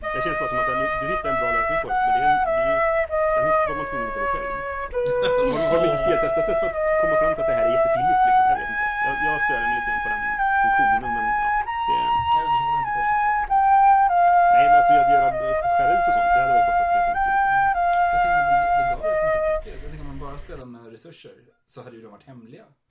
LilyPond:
\new Staff \with { instrumentName = "flute" } { \time 4/4 \tempo 4 = 98 dis''2 e''4 fis''4 | e''4 dis''4 cis''2 | b'4 e''2 dis''4 | e''4 fis''4 gis''2~ |
gis''4 g''4 gis''4 ais''4~ | ais''4 gis''4 g''4 f''4~ | f''4 dis''8 f''2~ f''8 | g''4 f''2 dis''4 | }